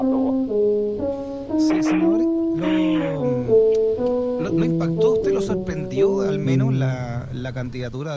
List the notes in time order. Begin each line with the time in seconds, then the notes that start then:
0.00 C4
0.47 G#3
0.98 C#4
1.49 D#4
1.98 E4
2.62 D#4
2.98 C#4
3.19 B3
3.47 A3
3.97 B3
4.48 E3
4.96 A3
5.22 G3
5.47 F#3
5.95 G3
6.43 C3